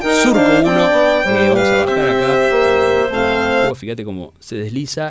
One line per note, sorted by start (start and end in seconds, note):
0.00 0.64 D#4
0.00 0.33 D#4
0.00 0.32 A#4
0.00 0.31 G5
0.33 0.64 D4
0.33 0.63 C5
0.33 0.64 F5
0.63 0.91 C4
0.63 1.25 D4
0.63 1.25 D5
0.63 1.55 G5
0.91 1.22 B3
1.24 1.86 G3
1.24 3.09 G4
1.24 1.55 C5
1.55 1.86 B4
1.55 1.86 F5
1.86 2.50 C4
1.86 3.71 C5
1.86 3.10 E5
2.50 3.09 A#3
3.09 3.71 A3
3.09 3.71 C4
3.09 3.71 F5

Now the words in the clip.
Surco 1. Eh, vamos a bajar acá eh, la púa, fíjate cómo se desliza.